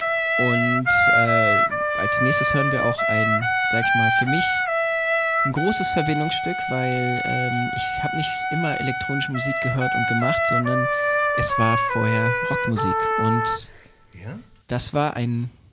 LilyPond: \new Staff \with { instrumentName = "trumpet" } { \time 4/4 \tempo 4 = 141 e''2 f''4 e''4 | d''2. e''4 | fis''4 g''4 fis''4 e''4~ | e''4 fis''2.~ |
fis''1~ | fis''2 e''4 fis''4 | e''4 d''2 cis''4 | b'2 a'2 | }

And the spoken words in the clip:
Und äh, als nächstes hören wir auch ein, sag ich mal, für mich ein großes Verbindungsstück, weil ähm, ich habe nicht immer elektronische Musik gehört und gemacht, sondern es war vorher Rockmusik und Ja? das war ein